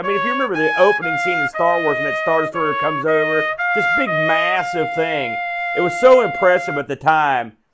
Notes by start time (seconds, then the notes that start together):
0.02 C#5
0.53 G#5
1.01 F5
1.53 D#5
2.53 C#5
3.06 D#5
3.57 F5
4.06 D#5
4.57 F5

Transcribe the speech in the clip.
I mean, if you remember the opening scene in Star Wars when that Star Destroyer comes over, this big massive thing. It was so impressive at the time.